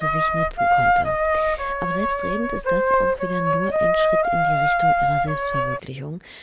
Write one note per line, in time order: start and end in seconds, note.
0.00 0.51 D#5
0.56 1.04 F5
1.04 1.56 D#5
1.57 2.62 C#5
2.64 3.17 C5
3.18 3.71 C#5
3.71 4.22 D#5
4.22 5.26 F5
5.26 5.79 C#5